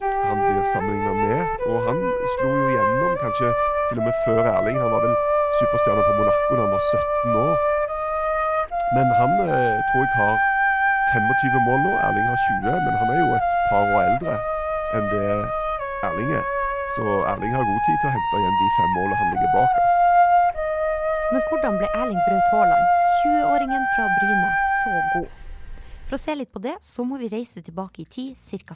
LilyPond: \new Staff \with { instrumentName = "flute" } { \time 4/4 \tempo 4 = 76 g'4 a'4 b'4 c''4 | d''4 e''4 d''2~ | d''2 dis''4 f''4 | g''1 |
fis''4 f''4 dis''2 | cis''2 gis''4 ais''4 | gis''8 fis''8 f''4 dis''2 | f''2 g''2 | }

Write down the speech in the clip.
han blir sammenligna med. Og han slo jo gjennom kanskje til og med før Erling. Han var vel superstjerne på Monaco da han var 17 år. Men han uh, tror jeg har 25 mål nå. Erling har 20, men han er jo et par år eldre enn det Erling er. Så Erling har god tid til å hente igjen de fem målene han ligger bak. Altså. Men hvordan ble Erling Braut Haaland, 20-åringen fra Bryne, så god? For å se litt på det, så må vi reise tilbake i tid, ca.